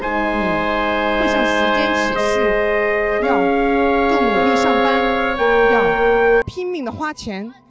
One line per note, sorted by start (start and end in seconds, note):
0.00 3.19 G#3
0.00 2.15 D#4
0.00 3.21 C5
0.00 2.15 G#5
2.15 5.37 G#4
2.15 3.22 D#5
3.19 4.26 C#4
3.19 6.42 C#5
3.19 5.36 F5
4.32 5.38 C4
5.37 6.42 A#3
5.37 6.42 A#4
5.37 6.42 G5